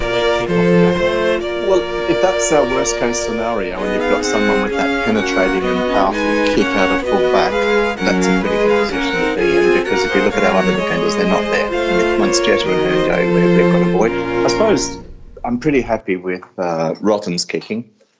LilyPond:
<<
  \new Staff \with { instrumentName = "violin" } { \time 4/4 \tempo 4 = 128 d''4 c''2 d''4~ | d''1 | dis''8 f''8 fis''4 f''4 fis''4 | dis''4 gis''4 fis''4 dis''4 |
f''4 fis''8 f''8 dis''8 f''8 fis''4 | gis''4 fis''4 f''8 fis''8 dis''4~ | dis''4 f''4 cis''4 dis''4 | c''2 ais'2 | }
  \new Staff \with { instrumentName = "violin" } { \time 4/4 ais'4 a'4 c''4 ais'4~ | ais'1 | gis'2. fis'4~ | fis'4 b'4 cis''4 b'4~ |
b'4 ais'4 b'4 ais'4 | gis'4 ais'8 c''8 cis''2 | c''2~ c''8 ais'4 c''8 | a'2 f'2 | }
  \new Staff \with { instrumentName = "viola" } { \time 4/4 f'1~ | f'1 | dis'2 cis'2 | b8 cis'8 dis'4 cis'4 fis'4 |
gis'4 cis'4 gis'4 cis'8 dis'8 | f'4 fis'8 gis'8 ais'4 gis'4~ | gis'4 f'2 fis'4 | f'2 cis'2 | }
  \new Staff \with { instrumentName = "cello" } { \time 4/4 ais4 f4 a4 ais4~ | ais1 | b4 c'4 cis'4 ais4 | b4 gis4 ais4 b4 |
gis4 fis4 gis4 ais8 c'8 | cis'8 c'8 ais4 gis8 fis8 gis4~ | gis4 a4 ais4 dis4 | f2 ais,2 | }
>>